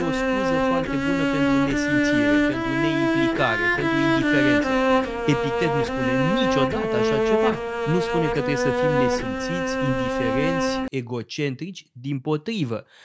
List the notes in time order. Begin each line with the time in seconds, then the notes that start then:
0.00 C4
0.86 C#4
1.71 D4
2.52 E4
3.38 F4
3.81 E4
4.22 D4
4.62 C4
5.04 A#3
5.87 C4
6.72 A3
7.53 A#3
8.36 B3
9.21 C4